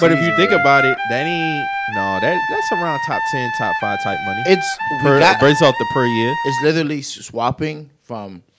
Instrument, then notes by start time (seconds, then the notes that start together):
trumpet
0.00 E5
0.48 F5
0.97 G5
1.91 A5
2.85 A#5
3.12 A5
3.81 G5
4.78 A5
5.73 A#5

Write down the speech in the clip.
But if you in think there. about it, that ain't no. That that's around top ten, top five type money. it's we per, got, based off the per year. it's literally swapping from